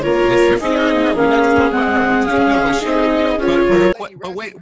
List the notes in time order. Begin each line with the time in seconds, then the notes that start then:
0.00 A#3 F4 A#4 C#5
0.59 C4 D#4 G#4 D#5
1.14 A#3 C#4 F5
1.71 G#3 C4 F#5
2.25 C#4 F5
2.81 C4 D#4 D#5
3.36 C#4 F4 C#5
3.68 F#3 A#4